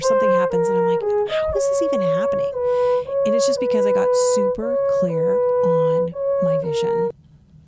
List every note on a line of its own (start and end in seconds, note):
0.01 0.50 C5
0.50 1.01 A#4
1.01 1.26 G#4
1.29 1.53 D#5
1.53 2.53 C#5
2.53 3.04 B4
3.05 3.56 C#5
3.56 4.58 B4
4.59 5.08 C#5
5.08 6.10 B4
6.12 6.63 C#5
6.63 7.10 A#4